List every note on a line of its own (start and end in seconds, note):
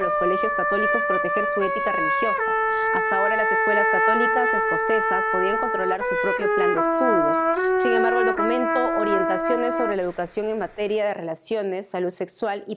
0.00 1.60 D5
1.60 2.38 C#5
2.38 5.98 A4
5.99 6.39 B4
6.40 6.76 G#4
6.76 7.56 E4
7.56 8.36 F#4
8.37 9.97 E4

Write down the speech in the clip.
los colegios católicos proteger su ética religiosa. Hasta ahora las escuelas católicas escocesas podían controlar su propio plan de estudios. Sin embargo, el documento Orientaciones sobre la educación en materia de relaciones, salud sexual y